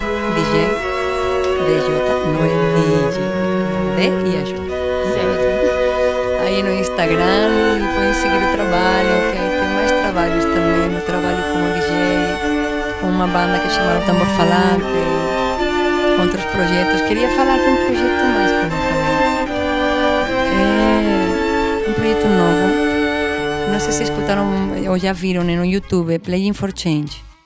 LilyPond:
<<
  \new Staff \with { instrumentName = "violin" } { \time 4/4 \tempo 4 = 77 e''2 dis''4 cis''4~ | cis''2 dis''2~ | dis''4 e''8 fis''8 g''4 fis''4 | g''4 e''4 fis''2~ |
fis''4 g''4 ais''4 a''4~ | a''4 g''4 a''4 g''4 | a''4 g''2 a''4 | fis''1 | }
  \new Staff \with { instrumentName = "violin" } { \time 4/4 b'4 cis''4. b'4. | ais'2 b'2~ | b'4 a'4 b'4 c''4 | b'4 a'2.~ |
a'4 d''2 dis''4 | d''4 ais'4 c''4 ais'4 | c''4 d''4 c''8 ais'8 a'4~ | a'1 | }
  \new Staff \with { instrumentName = "viola" } { \time 4/4 gis'4 fis'2 gis'4 | fis'1~ | fis'4 e'2. | d'4 e'4 d'2~ |
d'2 g'2 | f'4 dis'4 f'2 | dis'4 d'4 e'2 | d'1 | }
  \new Staff \with { instrumentName = "cello" } { \time 4/4 gis4 ais4 b4 e4 | fis2 b2~ | b4 c'4 b4 a4 | b4 cis'4 d'2~ |
d'4 ais8 a8 g4 c'4 | d'4 dis'2 d'4 | c'4 b4 c'4 cis'4 | d'2 d2 | }
>>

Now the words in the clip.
DJ DJ, não é DJ, é a D e a J. Certo. Aí no Instagram e põe seguir o trabalho, que aí tem mais trabalhos também. Meu trabalho como DJ, com uma banda que é chamada Tambor Falante, e com outros projetos. Queria falar de um projeto mais que eu não falei. Sim, sim. É um projeto novo. Não sei se escutaram ou já viram né, no YouTube, Playing for Change.